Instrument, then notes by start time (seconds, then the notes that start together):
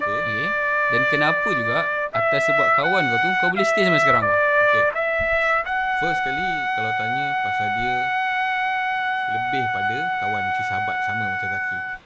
trumpet
0.00 D5
2.12 E5
2.82 F#5
3.55 E5
4.21 D5
4.94 E5
5.65 F#5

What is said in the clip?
Okay. okay. Dan kenapa juga atas sebab kawan kau tu kau boleh stay sampai sekarang bah? Okay. First kali kalau tanya pasal dia lebih pada kawan macam sahabat sama macam Zaki.